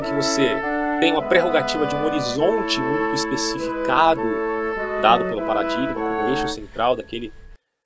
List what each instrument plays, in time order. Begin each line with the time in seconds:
0.00 bassoon C#4, clarinet E4, oboe A4, flute E5
0.59 clarinet D4, bassoon D4, flute F#5
1.18 bassoon G#3, clarinet B3, oboe B4, flute E5
1.79 flute D5
2.37 bassoon A3, clarinet E4, oboe A4, flute C#5
3.57 bassoon G#3, flute B4, oboe B4
4.14 bassoon A3, oboe A4, flute C#5
4.75 bassoon G#3, clarinet F#4, flute D#5
5.07 bassoon F#3
5.34 bassoon G#3, clarinet E4, oboe B4, flute E5
5.93 bassoon A3, oboe C#5, flute F#5
6.25 clarinet D#4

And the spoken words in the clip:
que você tem uma prerrogativa de um horizonte muito especificado, dado pelo paradigma como eixo central daquele,